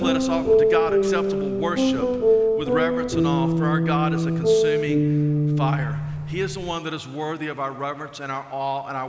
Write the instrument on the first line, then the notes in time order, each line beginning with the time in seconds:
tuba
0.00 C4
0.45 A3
0.88 G3
1.75 C4
1.99 B3
2.20 A3
2.66 B3
3.12 E3
4.42 A3
4.86 D3